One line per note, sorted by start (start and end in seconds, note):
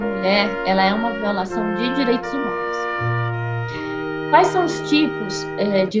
0.00 0.74 A#3
0.00 1.45 C#4
0.00 0.71 F4
0.00 1.48 A#4
0.73 1.48 F#3
0.73 1.47 A#4
1.45 2.22 F3
1.45 3.67 F4
1.45 2.21 A4
1.45 2.21 C5
2.21 2.97 A#3
2.21 5.92 A#4
2.21 3.32 D5
2.99 3.71 A#2
3.32 5.91 D#5
3.71 5.92 D#3
3.71 5.92 G4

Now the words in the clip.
a mulher, ela é uma violação de direitos humanos. Quais são os tipos é, de